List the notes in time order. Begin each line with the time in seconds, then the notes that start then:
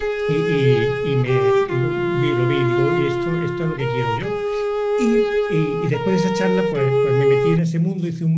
0.00 G#4
1.26 G4
1.69 F4
3.78 A#4
4.23 G#4
5.92 A#4
6.75 G#4